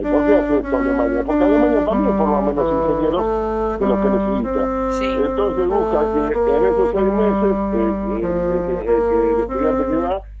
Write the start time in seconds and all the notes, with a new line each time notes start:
0.03 D4
0.62 C#4
1.28 D4
1.89 G3
2.55 E3
3.15 A3
3.79 G3
4.42 C4
5.69 A3
6.32 A#3
6.94 G3
8.21 F3
8.86 A#3
9.47 C4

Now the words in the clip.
¿Y por qué hace esto Alemania? Porque Alemania también forma menos ingenieros de los que necesita. Entonces busca que en esos seis meses eh, el, que el estudiante que va